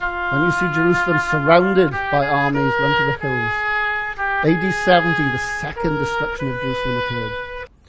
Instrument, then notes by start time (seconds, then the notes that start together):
oboe
0.00 F4
1.91 G4
2.21 G#4
2.53 A#4
3.20 G#4
4.16 G4
4.46 G#4
5.76 A#4
6.38 B4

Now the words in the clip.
when you see Jerusalem surrounded by armies, run to the hills. AD 70, the second destruction of Jerusalem occurred.